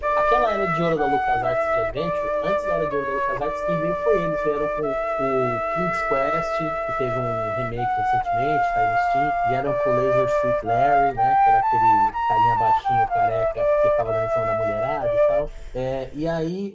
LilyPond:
\new Staff \with { instrumentName = "flute" } { \time 4/4 \tempo 4 = 124 d''4 e''4 fis''4 e''4 | d''2 cis''4 d''4~ | d''2 e''2~ | e''1 |
fis''4 f''2. | d''2 f''4 g''4 | a''4 ais''4 a''8 g''8 f''8 e''8 | d''4 e''2 d''4 | }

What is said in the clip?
Aquela era de ouro da LucasArts de Adventure, antes da era de ouro da LucasArts, quem veio foi eles. Vieram com o King's Quest, que teve um remake recentemente, tá aí no Steam. Vieram com o Laser Sweet Larry, né? Que era aquele carinha baixinho, careca, que ficava dando em cima da mulherada e tal. É, e aí